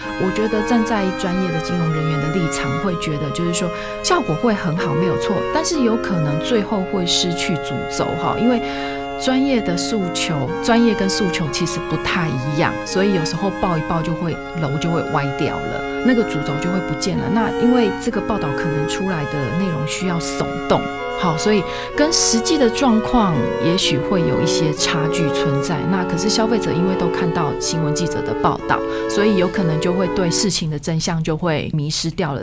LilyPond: <<
  \new Staff \with { instrumentName = "violin" } { \time 4/4 \tempo 4 = 63 gis''4 g''4 f''4 dis''4~ | dis''4 cis''4 dis''4 f''4~ | f''2. g''4 | gis''2. f''4~ |
f''2 fis''4 gis''4~ | gis''4 f''2 fis''4 | dis''8 cis''8 b'4 cis''4 a'4~ | a'2 cis''4 b'4 | }
  \new Staff \with { instrumentName = "viola" } { \time 4/4 c''8 cis''8 dis''4. cis''8 c''4~ | c''4 ais'4 gis'2~ | gis'2. cis''4~ | cis''4 c''8 ais'8 c''4 gis'4~ |
gis'2 ais'4 gis'4 | c''4 cis''2. | b'4 f'16 fis'8. gis'4 fis'4~ | fis'4. gis'8 a'4. gis'16 fis'16 | }
  \new Staff \with { instrumentName = "clarinet" } { \time 4/4 dis'4. gis'2~ gis'8~ | gis'4 f'8 fis'8 f'8 dis'8 cis'4~ | cis'2~ cis'8 dis'8 cis'8 dis'8 | f'4 dis'8 cis'8 dis'4 cis'4~ |
cis'4 dis'4 cis'4 dis'4 | gis'2. fis'4~ | fis'4 d'4 cis'2~ | cis'4 d'4 e'4 fis'8 d'8 | }
  \new Staff \with { instrumentName = "bassoon" } { \time 4/4 gis8 ais8 c'4 cis'4 gis4~ | gis4 ais4 c'4 cis'4~ | cis'4 cis4 cis'8 c'8 ais4 | gis2. cis'4~ |
cis'4 c'4 ais4 c'4 | gis4 cis'4 b4 ais4 | b8 ais8 gis8 fis8 f4 fis4 | e4 d4 cis8 a,8 d8 b,8 | }
>>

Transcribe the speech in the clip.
我觉得站在专业的金融人员的立场，会觉得就是说效果会很好，没有错，但是有可能最后会失去。主轴哈，因为专业的诉求，专业跟诉求其实不太一样，所以有时候抱一抱就会楼就会歪掉了，那个主轴就会不见了。那因为这个报道可能出来的内容需要耸动。好，所以跟实际的状况也许会有一些差距存在。那可是消费者因为都看到新闻记者的报道，所以有可能就会对事情的真相就会迷失掉了。